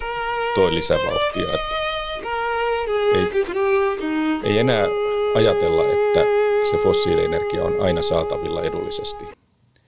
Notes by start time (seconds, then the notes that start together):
0.00 A#4
0.92 C5
1.10 D5
1.33 D#5
2.23 A#4
2.86 G#4
3.32 G4
3.47 F4 G4
4.00 D#4
4.42 G#4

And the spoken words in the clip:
toi lisävauhtia. Että ei, ei enää ajatella, että se fossiilienergia on aina saatavilla edullisesti.